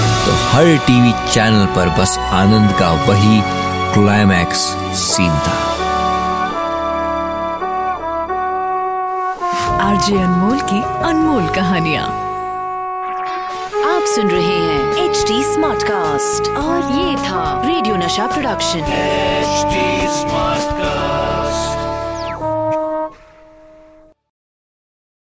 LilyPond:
\new Staff \with { instrumentName = "trombone" } { \time 4/4 \tempo 4 = 83 fis'1~ | fis'2. e'4 | fis'4 e'4. fis'8 e'8 fis'8~ | fis'4 f'4 fis'2~ |
fis'2. gis'4~ | gis'2. cis'4 | fis'4. e'8 d'2~ | d'4 e'2 dis'4 | }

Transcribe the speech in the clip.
तो हर टीवी चैनल पर बस आनंद का वही क्लाइमैक्स सीन था। आरजे अनमोल की अनमोल कहानियाँ। आप सुन रहे हैं एच डी स्मार्ट कास्ट और ये था रेडियो नशा प्रोडक्शन। H smart Smartcast.